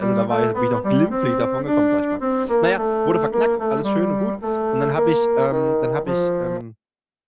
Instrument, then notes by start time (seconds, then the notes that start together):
bassoon
0.00 G3
0.29 A3
0.54 B3
0.83 G3
1.10 C4
1.65 D4
2.20 C4
2.48 A#3
2.76 A3
3.31 A#3
3.58 A3
3.83 G3
4.41 A3
4.94 A#3
5.49 D#3
6.05 F3